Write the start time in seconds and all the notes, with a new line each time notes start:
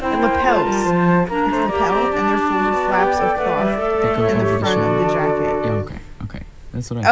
0.00 C4 E4 C5 G5
0.23 A#3
0.42 A3 F4 A5
0.63 G3 A#4
0.84 F3 C5
1.27 A#3 D4 A#4 A#5
1.50 A3 C5
1.68 A#3 G4 D5
1.92 C4
2.10 D4 A5
2.51 F#4
2.72 B3
2.94 G4 G5
3.17 A4
3.36 A3 B4 F#5
3.55 G3 E5
3.76 A3 A4
4.21 C#5
4.39 G4
4.61 D3 F#4 A4 D5